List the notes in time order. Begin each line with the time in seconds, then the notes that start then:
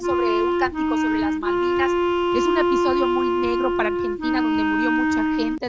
0.00 F4
0.70 D#4
1.41 F4
4.18 D#4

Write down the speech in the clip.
sobre un cántico sobre las Malvinas Es un episodio muy negro para Argentina donde murió mucha gente,